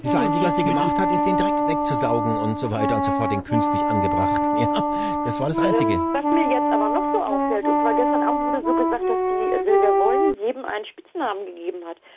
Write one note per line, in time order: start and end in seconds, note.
0.00 2.72 D4
2.72 3.41 C#4
3.45 5.50 D4
5.50 6.18 E4
6.18 7.21 D4
7.23 7.57 C#4
7.58 8.60 D4
8.60 8.95 E4
8.96 9.64 F#4
9.64 10.33 G4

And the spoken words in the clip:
Das Einzige, was die gemacht hat, ist den Dreck wegzusaugen und so weiter und so fort, den künstlich angebrachten. Ja, das war das Einzige. Ähm, was mir jetzt aber noch so auffällt, und zwar gestern Abend wurde so gesagt, dass die Silvia Wolny jedem einen Spitznamen gegeben hat.